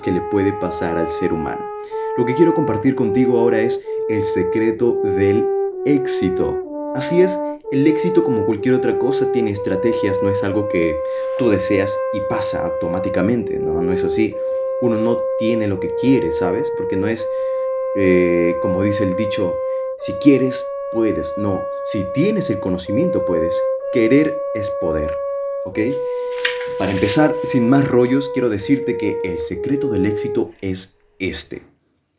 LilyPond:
\new Staff \with { instrumentName = "horn" } { \time 4/4 \tempo 4 = 63 gis'2 a'4 g'4 | a'4 g'4 fis'4 d'4 | a'4 g'4 b'4 c''4~ | c''2 g'4 c''4~ |
c''8 ais'4. c''2~ | c''4 cis''2. | c''4 cis''2 b'4~ | b'2 ais'4 gis'4 | }